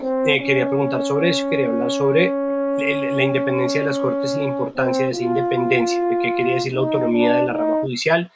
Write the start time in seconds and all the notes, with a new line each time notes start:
0.00 C4
0.37 C#4
4.75 C4
5.11 F4
6.73 D#4
7.12 D4
7.49 D#4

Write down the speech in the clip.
Eh, quería preguntar sobre eso, quería hablar sobre la independencia de las Cortes y la importancia de esa independencia, de qué quería decir la autonomía de la rama judicial.